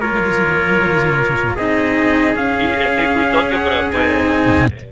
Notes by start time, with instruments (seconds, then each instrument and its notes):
0.00 cello A#3 F4, trumpet A#4 C#5
1.55 cello C4 D#4, trumpet G#4 D#5
2.35 cello C#4, trumpet F5
3.50 trumpet F#5
3.91 cello C4 D#4, trumpet G#5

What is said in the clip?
Nunca te hicieron, nunca te hicieron socio. Y eh, sí, fui socio, pero después Dejaste.